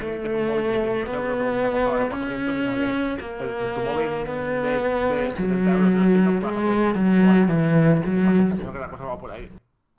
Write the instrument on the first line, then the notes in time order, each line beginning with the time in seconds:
cello
0.00 A3
1.06 B3
2.11 C#4
3.19 A#3
4.26 B3
5.38 F#3
6.41 G#3
6.94 F#3
7.48 E3
8.05 F#3